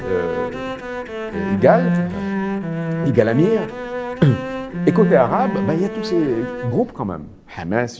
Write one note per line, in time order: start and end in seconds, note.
0.00 0.53 B3
0.53 0.79 C4
0.79 1.06 B3
1.06 1.33 A3
1.33 1.58 G3
1.58 2.10 F3
2.11 2.61 G3
2.61 3.14 E3
3.17 3.69 A3
3.69 4.17 B3
4.17 4.69 C4
4.72 5.25 F3
5.25 5.78 G3
5.78 6.29 A3
6.29 6.82 B3